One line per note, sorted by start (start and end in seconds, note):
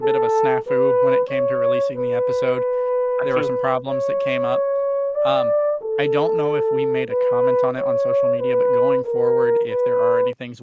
0.00 0.65 A4
0.66 1.27 B4
1.27 1.92 C#5
1.94 3.86 B4
3.86 5.14 C#5
5.14 5.79 D5
5.81 7.08 A4
7.08 7.73 B4
7.75 8.39 C#5
8.39 9.03 B4
9.04 9.68 A#4
9.68 10.32 B4